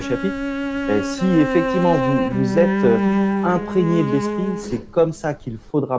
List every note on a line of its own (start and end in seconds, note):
0.00 1.18 C#4
1.18 2.31 C4
2.31 3.49 G3
3.52 4.70 G#3